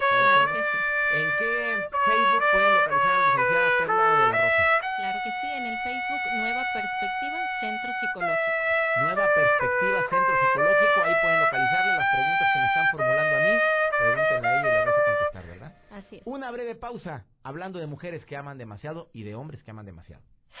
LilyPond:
\new Staff \with { instrumentName = "trumpet" } { \time 4/4 \tempo 4 = 125 cis''4 d''2. | cis''4 d''4 cis''4 b'4 | a'4 e''4 fis''2~ | fis''1~ |
fis''4 e''2 d''4 | b'4 c''4 d''4 e''4 | fis''4 g''2 dis''4~ | dis''4 d''8 dis''8 f''8 dis''8 d''4 | }